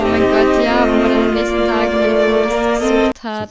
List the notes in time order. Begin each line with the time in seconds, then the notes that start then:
0.00 C4 D#4 G4 D#5
0.66 A3 C4 F4
1.33 A#3 D5
2.01 A3
2.49 A#3 A#4
2.79 C4 A4 D#5